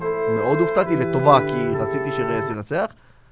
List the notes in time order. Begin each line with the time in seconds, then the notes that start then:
0.00 A3 E4 A4 C5
0.83 E3 G4 B4
1.25 D3
1.71 C#3 A4